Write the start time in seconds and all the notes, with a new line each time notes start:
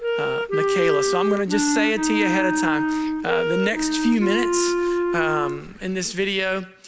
0.00 A#4
0.48 G4
1.47 D4
1.93 D#4
3.24 A#4
3.71 D#4
4.18 F4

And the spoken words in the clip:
uh, Michaela. So I'm going to just say it to you ahead of time. Uh, the next few minutes um, in this video,